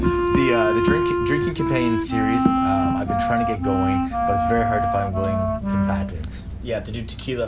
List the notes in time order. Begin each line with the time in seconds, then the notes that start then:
0.00 F4
1.55 E4
2.07 C4
3.05 A#3
3.59 C4
4.09 A#3
5.10 A3
5.59 G3